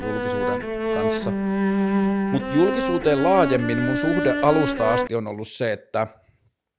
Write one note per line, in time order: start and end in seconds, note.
0.00 0.60 B3
0.61 1.21 A3
1.21 2.39 G3
2.39 2.99 C4
3.04 3.59 C#4
3.59 4.47 D4
4.47 4.76 C#4
4.76 5.06 B3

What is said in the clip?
julkisuuden kanssa– mutta julkisuuteen laajemmin mun suhde alusta asti on ollut se, että